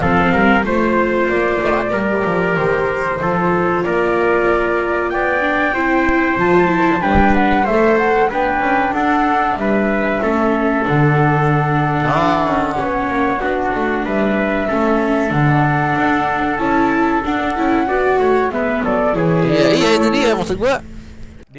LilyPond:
<<
  \new Staff \with { instrumentName = "flute" } { \time 4/4 \tempo 4 = 94 f''4 c''4 d''2 | c''2 d''2 | g''2 a''4 g''8 fis''8 | e''8 fis''8 g''4 fis''4 e''4~ |
e''4 fis''2.~ | fis''2 e''2 | fis''2 a''4 fis''4~ | fis''4 e''8 d''8 cis''8 d''8 cis''4 | }
  \new Staff \with { instrumentName = "trumpet" } { \time 4/4 a'8 ais'8 c''2 ais'4~ | ais'4 a'4 ais'2 | d''4 c''2 b'4 | c''4 b'4 a'4 b'4 |
a'1 | cis''4 fis'4 b'4 a'4~ | a'1 | d''8 cis''8 b'8 a'8 gis'4 a'4 | }
  \new Staff \with { instrumentName = "viola" } { \time 4/4 c'4 f'2 g'4~ | g'4 f'2.~ | f'8 d'8 e'4 f'8 e'8 d'4 | a'4 d'2. |
cis'4 d'2. | cis'4 d'2 cis'4 | d'2 e'4 d'8 e'8 | fis'4 b4 e'2 | }
  \new Staff \with { instrumentName = "double bass" } { \time 4/4 f8 g8 a4 ais8 a8 g8 f8 | dis4 f4 ais2 | b4 c'4 f4 g4 | a4 b8 cis'8 d'4 g4 |
a4 d2 d'8 cis'8 | b8 ais8 b8 a8 g4 a4 | d4 d'4 cis'4 d'8 cis'8 | b8 a8 gis8 fis8 e4 a4 | }
>>